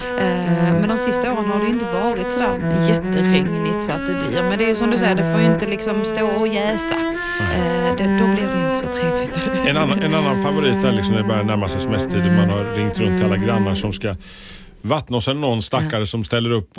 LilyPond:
\new Staff \with { instrumentName = "cello" } { \time 4/4 \tempo 4 = 139 b4 e4 b4 gis4 | ais4 b4 e4 fis4 | gis4 cis'4 b8 a8 gis8 fis8 | e4 a2~ a8 e'8~ |
e'8 f'4 b4 g4 c'8~ | c'8 b4 c'4 g4.~ | g2. c4 | f4 ais4 fis4 g4 | }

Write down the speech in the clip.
Eh, Men de sista åren har det ju inte varit sådär jätteregnigt så att det blir. Men det är ju som du säger, det får ju inte liksom stå och jäsa. Eh, Det, då blir det ju inte så trevligt. En annan, en annan favorit är liksom när det börjar närma sig semestertid och man har ringt runt till alla grannar som ska vattna och sen någon stackare som ställer upp.